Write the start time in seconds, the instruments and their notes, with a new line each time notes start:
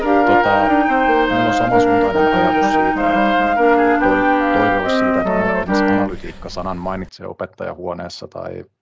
0.00 bassoon D4, clarinet G4, oboe A#4, flute F5
0.24 clarinet F4
0.42 bassoon D#4, clarinet D#4, flute G5
0.67 bassoon D4
0.88 bassoon C4, oboe C5
1.06 bassoon A#3
1.28 bassoon G#3, flute F5
1.68 bassoon A#3, clarinet D4, oboe A#4
2.12 bassoon D#3, clarinet D#4, flute G5
2.31 bassoon F3
2.54 bassoon D#3
2.61 bassoon G3
2.71 bassoon D#3
2.95 bassoon G#3, oboe C5, flute F5
3.13 bassoon G3
3.38 bassoon G#3
3.55 bassoon A#3, clarinet D4, oboe A#4
3.76 oboe G#4
3.97 bassoon B3, oboe G4, flute G5
4.39 flute F5
4.82 clarinet C4, bassoon C4, flute D#5
5.23 bassoon F#3, clarinet A3, oboe A4
5.46 flute D5
5.53 flute C5
5.66 bassoon G3, clarinet D4, oboe G4, flute A#4